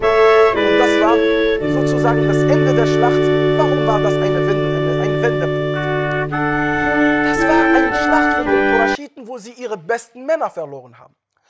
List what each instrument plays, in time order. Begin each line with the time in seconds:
0.00 tuba A3, viola A4, trumpet C#5, clarinet E5
0.54 tuba G#3, viola E4, trumpet B4, clarinet D5
1.05 tuba A3, trumpet A4, clarinet C#5
1.58 tuba D3, viola F#4, clarinet D5
5.74 trumpet F#4
6.30 viola D4, trumpet A4, clarinet F#5
6.83 tuba D4
7.37 tuba C#4, viola E4, clarinet G5
7.90 tuba D4, viola D4, clarinet F#5
8.44 tuba G3, trumpet B4, clarinet G5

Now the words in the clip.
Und das war sozusagen das Ende der Schlacht. Warum war das eine Wende, eine, ein Wendepunkt? Das war eine Schlacht von den Qurashiten, wo sie ihre besten Männer verloren haben.